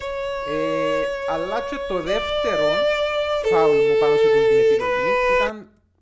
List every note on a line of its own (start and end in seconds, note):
0.00 2.06 C#5
2.06 3.44 D5
3.44 4.79 A4
4.79 5.48 B4